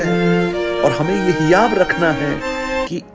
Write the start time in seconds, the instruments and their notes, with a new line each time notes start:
0.00 cello F3, viola F4, violin A4 F5
0.51 cello A#3, violin A#4 D5
1.01 cello D#4, viola D#4, violin G5
1.89 cello C#4
2.39 cello C4, violin C5 A5